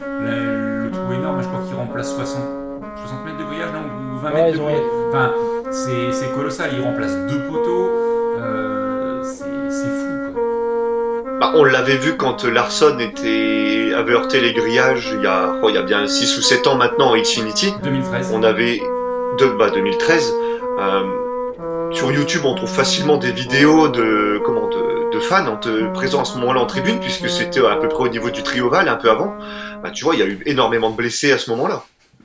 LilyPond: \new Staff \with { instrumentName = "bassoon" } { \time 4/4 \tempo 4 = 64 cis'4 fis4 cis4 gis4~ | gis4 ais4 c'4 cis'4 | ais4 c'4 cis'4 ais4 | c'4 gis4 cis'4 c'8 ais8 |
c'4 cis'8 b8 ais8 gis8 fis4 | b4 ais4 b4 e4 | fis4 b,4 ais4 gis8 fis8 | gis8 fis8 f8 dis8 cis4 gis4 | }